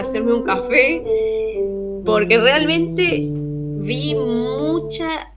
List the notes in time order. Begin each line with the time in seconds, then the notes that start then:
0.00 C4
0.52 B3
1.04 A3
1.53 G3
2.03 F3
2.55 E3
3.07 D3
4.07 A3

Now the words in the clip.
hacerme un café, porque realmente vi mucha,